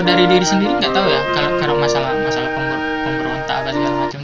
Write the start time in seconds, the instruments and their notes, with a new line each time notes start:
0.00 bassoon D4, clarinet F4, oboe A#4, flute F5
0.40 bassoon D#4, clarinet D#4, flute G5
0.62 bassoon D4, clarinet F4, flute F5
0.80 bassoon C4, clarinet G4, oboe C5, flute D#5
1.02 bassoon A#3
1.24 bassoon G#3, clarinet F4
1.46 bassoon F3
1.65 bassoon A#3, oboe A#4, flute D5
2.05 bassoon D#3, clarinet D#4, flute G5
3.28 bassoon D#4
3.49 flute G#5
3.70 bassoon D4, clarinet F4, flute A#5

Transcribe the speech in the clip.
dari diri sendiri nggak tahu ya kalau kalau masalah masalah pember, pemberontak apa segala macam.